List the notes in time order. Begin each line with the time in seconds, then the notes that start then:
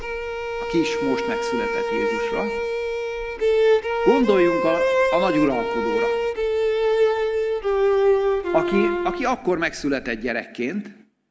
0.00 A#4
3.39 A4
3.82 A#4
4.23 C5
5.50 A#4
6.35 A4
7.61 G4
8.44 F4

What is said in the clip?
a kis, most megszületett Jézusra, Gondoljunk a, a nagy uralkodóra, aki, aki akkor megszületett gyerekként,